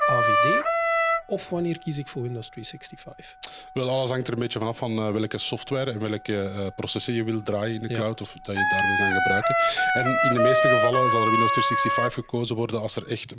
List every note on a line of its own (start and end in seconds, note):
0.00 0.61 D5
0.64 1.20 E5
1.20 8.48 F#5
8.55 9.11 G#5
9.11 9.41 F#5
9.42 9.72 E5
9.75 10.04 F#5
10.04 10.35 E5
10.35 10.92 D#5
10.92 12.13 C#5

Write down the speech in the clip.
AVD of wanneer kies ik voor Windows 365? Wel, alles hangt er een beetje vanaf van uh, welke software en welke uh, processen je wil draaien in de cloud of dat je daar wil gaan gebruiken. En in de meeste gevallen zal er Windows 365 gekozen worden als er echt